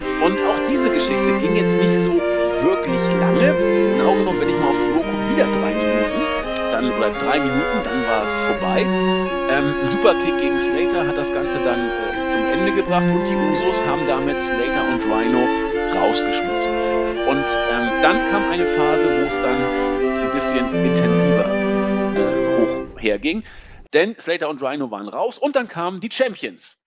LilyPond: <<
  \new Staff \with { instrumentName = "violin" } { \time 4/4 \tempo 4 = 84 c''2. d''8 dis''8 | c''2 ais'4 dis''4~ | dis''2 f''4 fis''8 f''8 | ais''4 gis''2. |
g''2 a''2 | g''4 a''4 f''2 | g''2 f''2 | e''4 d''2 c''4 | }
  \new Staff \with { instrumentName = "violin" } { \time 4/4 g'4 f'8 g'8 a'4 ais'4~ | ais'4 a'4 f'4 ais'4 | c''8 cis''8 dis''8 c''8 cis''2~ | cis''1~ |
cis''4 c''2.~ | c''8. ais'16 a'2 c''4 | d''4 c''8 ais'8 a'4 g'4~ | g'4 a'4 g'2 | }
  \new Staff \with { instrumentName = "viola" } { \time 4/4 dis'8 d'8 c'4 f'2 | g'4 f'8 dis'8 d'4 dis'4~ | dis'4 gis'2 ais'8 gis'8 | fis'4 f'2.~ |
f'4 e'4 f'2~ | f'8 e'4. f'2~ | f'4 e'4 f'4 d'4 | c'4. b16 a16 b4 e'4 | }
  \new Staff \with { instrumentName = "cello" } { \time 4/4 c'8 ais8 a8 g8 f4 ais4 | f4 g4 ais,4 g4 | gis8 ais8 c'8 gis8 cis'8 b8 ais8 gis8 | fis4 cis'2. |
c'8 ais8 c'4 f8 g8 a8 ais8 | c'4 cis'4 d'4 a4 | ais4 c'4 d'4 b4 | c'4 f4 g4 c4 | }
>>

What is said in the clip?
Und auch diese Geschichte ging jetzt nicht so wirklich lange. Genau genommen, wenn ich mal auf die Uhr gucke, wieder drei Minuten. Dann, oder drei Minuten, dann war es vorbei. Ähm, ein Superkick gegen Slater hat das Ganze dann äh, zum Ende gebracht und die Usos haben damit Slater und Rhino rausgeschmissen. Und ähm, dann kam eine Phase, wo es dann ein bisschen intensiver äh, hoch herging. Denn Slater und Rhino waren raus und dann kamen die Champions.